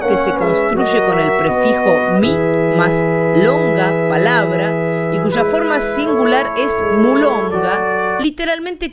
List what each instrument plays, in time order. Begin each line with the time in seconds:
0.00 tuba A#3, trombone C#4, horn C#5, trumpet F#5
0.34 tuba G#3, horn B4, trumpet E5
0.71 tuba F#3, trombone F#4, horn A#4
0.78 trumpet D#5
1.12 trumpet E5
1.46 tuba B3, horn B4, trumpet D#5
2.21 tuba E3, trombone G#4, trumpet E5
5.30 tuba G#3, trombone E4, trumpet B4
6.04 tuba A3, horn A4, trumpet C#5
6.79 tuba G#3
7.49 tuba F#3, trombone F#4, trumpet D5